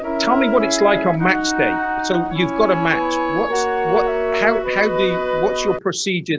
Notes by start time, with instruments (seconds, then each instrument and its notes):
0.00 bassoon C#4, clarinet E4, oboe A#4, flute E5
0.59 oboe G#4
1.16 clarinet D#4, bassoon D#4, oboe F#4, flute F#5
2.29 bassoon C#4, clarinet E4, oboe C#5, flute G#5
2.89 bassoon B3
3.47 bassoon A#3, clarinet F#4, flute F#5
4.06 flute E5
4.62 bassoon B3, oboe B4, flute D#5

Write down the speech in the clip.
tell me what it's like on match day. So you've got a match. What's what? How how do you, what's your procedure